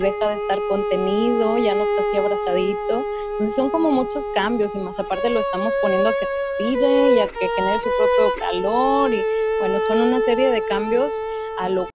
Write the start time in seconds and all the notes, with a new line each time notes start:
0.00 G#4
5.13 C#5
6.73 B4
7.34 A#4
7.83 B4
8.39 A4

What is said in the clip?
deja de estar contenido, ya no está así abrazadito. Entonces son como muchos cambios y más aparte lo estamos poniendo a que respire y a que genere su propio calor y bueno, son una serie de cambios a lo